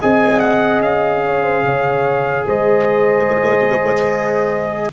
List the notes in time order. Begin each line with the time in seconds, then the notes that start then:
0.00 C4 G#4 D#5 G#5
0.39 F#5
0.80 C#4 F5
1.25 C#5
1.42 C5
1.62 C#3 C#5
2.46 G#3 C5 D#5